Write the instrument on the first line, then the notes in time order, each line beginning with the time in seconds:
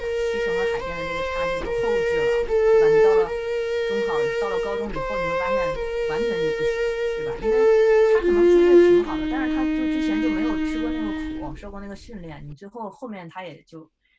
viola
0.00 A#4
0.80 C5
1.65 A#4
2.48 A4
3.26 A#4
4.94 C5
5.75 A#4
7.42 A4
8.21 F4
9.05 D#4